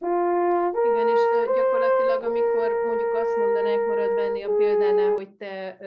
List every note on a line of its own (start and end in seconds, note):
0.01 0.74 F4
0.74 1.46 A#4
1.46 2.20 C5
2.23 4.44 A#4
4.44 5.18 G#4